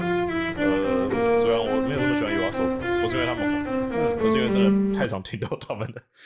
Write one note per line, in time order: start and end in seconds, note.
0.00 0.28 F4
0.28 0.56 E4
0.56 0.82 D4
0.82 1.10 C4
1.12 1.66 A#3
1.66 1.94 C4
1.98 2.26 D4
2.26 2.52 E4
2.52 2.80 C4
2.81 3.09 F4
3.09 3.37 E4
3.37 3.65 D4
3.65 3.90 C4
3.90 4.18 A#3
4.19 4.47 A3
4.47 5.03 G3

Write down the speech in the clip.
呃，虽然我没有这么喜欢 U R S O P，不是因为他们红，嗯，而是因为真的太常听到他们的。